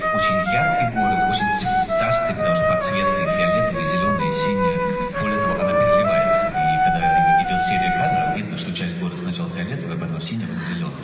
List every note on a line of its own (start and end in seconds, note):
0.00 0.45 D#5
0.45 0.91 F5
0.93 1.38 F#5
1.38 1.61 G#5
1.63 1.86 F#5
1.88 2.34 E5
2.36 2.80 D#5
2.80 3.25 C#5
3.25 3.71 D#5
3.73 4.18 C#5
4.18 5.11 B4
5.12 5.58 C#5
5.59 6.03 D5
6.03 6.50 E5
6.51 6.98 F#5
7.00 7.42 G5
7.42 8.36 F#5